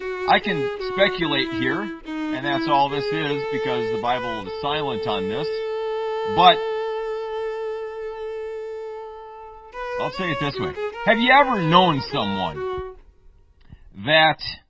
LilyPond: \new Staff \with { instrumentName = "violin" } { \time 4/4 \tempo 4 = 148 fis'4 gis'4 fis'4 e'4~ | e'4 dis'4 e'4 gis'4 | a'2 b'4 a'4~ | a'1~ |
a'1~ | a'1 | b'4 cis''4 fis'8 gis'8 ais'4 | b'4. ais'16 gis'16 ais'4 fis'4 | }